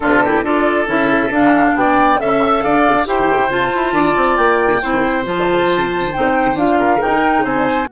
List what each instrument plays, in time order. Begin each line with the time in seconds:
0.00 bassoon D3, clarinet D4, oboe F4, flute A4
0.24 clarinet E4, oboe G4
0.42 bassoon D4, clarinet F4, oboe A4, flute D5
0.86 bassoon C#4, clarinet E4, flute E5
1.30 bassoon D4, clarinet D4, flute F5
1.75 bassoon B3, oboe D5, flute G5
2.18 bassoon C#4, clarinet A4, flute E5, oboe E5
2.62 bassoon D4, oboe D5, flute F5
3.04 bassoon E4, clarinet G4, oboe C5, flute G5
3.49 clarinet F4, bassoon F4, flute A5
3.75 bassoon E4
3.93 bassoon D4, oboe D5
4.16 bassoon C4
4.37 bassoon A#3, flute G5
4.81 bassoon C4, clarinet E4, oboe C5
5.24 bassoon F3, clarinet F4, flute A5
6.12 bassoon C4, clarinet D#4, flute G5
6.54 bassoon D4, clarinet F4, flute F5
6.78 oboe A#4
6.99 clarinet D#4, bassoon D#4, flute G5
7.44 bassoon C4, oboe C5, flute G#5